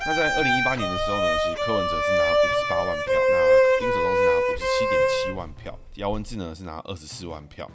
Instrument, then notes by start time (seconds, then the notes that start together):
violin
0.00 G5
0.78 D#5
1.56 D5
3.07 C5
3.80 B4
4.60 C5